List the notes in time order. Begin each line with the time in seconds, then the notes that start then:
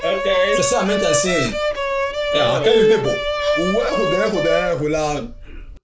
0.00 C#5
0.85 D5
1.25 E5
1.51 D5
1.75 C#5
2.13 D5
2.62 A4
3.03 D5
3.88 C#5
4.34 D5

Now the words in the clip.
Ok. Sinceramente assim. É, Ah. aquele tipo, o erro de erro de erro lá.